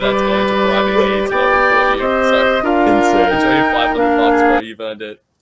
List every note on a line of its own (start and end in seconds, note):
0.00 1.29 G3
0.00 2.62 G4
0.00 1.29 B4
0.00 1.29 D5
1.29 1.96 B3
1.29 1.97 D5
1.29 1.95 G5
1.98 2.62 C4
1.98 2.63 C5
1.98 2.65 D#5
2.62 3.27 D4
2.62 3.28 F4
2.62 4.28 A#4
2.62 3.29 F5
3.29 3.95 D#4
3.29 3.95 G5
3.95 4.60 A#3
3.95 4.60 D4
3.95 4.60 F5
4.30 4.60 G#4